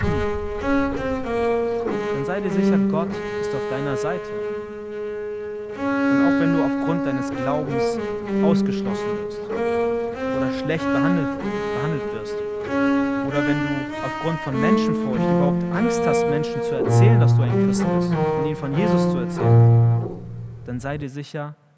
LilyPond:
\new Staff \with { instrumentName = "double bass" } { \time 4/4 \tempo 4 = 96 gis4 cis'8 c'8 ais4 gis4 | g4 gis2.~ | gis4~ gis16 cis'2~ cis'8 c'16~ | c'16 ais8 gis8 g4 gis4 ais8.~ |
ais16 c'4 cis'4 gis4.~ gis16~ | gis16 cis'4 d'4 dis'4 a8.~ | a16 f4 ais4.~ ais16 ais,4 | g8 f8 dis4 f4 ais,4 | }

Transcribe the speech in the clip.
Uni. Dann sei dir sicher, Gott ist auf deiner Seite. Und auch wenn du aufgrund deines Glaubens ausgeschlossen wirst oder schlecht behandelt, behandelt wirst oder wenn du aufgrund von Menschenfurcht überhaupt Angst hast, Menschen zu erzählen, dass du ein Christ bist und ihnen von Jesus zu erzählen, dann sei dir sicher,